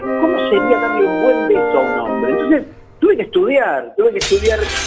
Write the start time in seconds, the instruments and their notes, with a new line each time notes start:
0.00 tuba C4, trombone G4, horn C5, trumpet D#5
0.53 tuba D4, trombone F4, trumpet F5
0.79 horn A#4
0.99 tuba D#4, trombone D#4, trumpet G5
1.52 tuba A#3, trombone D4, trumpet F5
1.78 horn G#4
2.05 tuba C4, trombone D#4, horn G4, trumpet D#5
2.30 tuba A#3, trombone G4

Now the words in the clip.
¿cómo sería darle un buen beso a un hombre? Entonces tuve que estudiar, tuve que estudiar